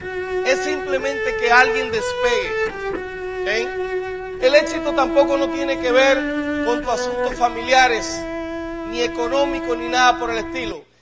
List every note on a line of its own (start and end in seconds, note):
0.00 0.98 F#4
0.98 1.96 A4
1.97 2.43 B4
2.43 2.68 A4
2.69 2.93 G4
2.95 4.41 F#4
4.41 5.86 E4
5.86 6.83 D4
6.83 7.32 B3
7.33 10.72 E4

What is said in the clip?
Es simplemente que alguien despegue. El éxito tampoco no tiene que ver con tus asuntos familiares, ni económicos, ni nada por el estilo.